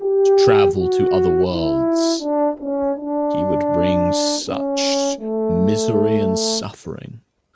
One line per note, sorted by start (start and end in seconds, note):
0.00 0.74 G4
0.74 1.48 F#4
1.49 2.20 E4
2.20 2.57 D4
2.60 2.96 C#4
2.96 4.44 D4
4.45 5.18 C#4
5.18 6.64 A3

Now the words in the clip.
to travel to other worlds, he would bring such misery and suffering